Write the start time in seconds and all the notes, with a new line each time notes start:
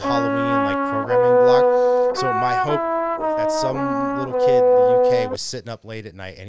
0.02 C#4
1.07 B3
2.15 F#4
2.68 E4
3.19 D#4
3.75 C#4
4.29 B3